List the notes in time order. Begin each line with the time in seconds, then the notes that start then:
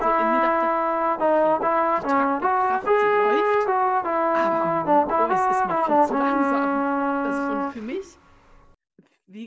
0.00 E4
1.19 D#4
1.62 E4
2.03 C#4
2.41 F#4
2.86 G#4
3.67 F#4
4.04 E4
4.85 D4
5.09 E4
5.29 F#4
5.69 E4
5.88 D4
6.11 C#4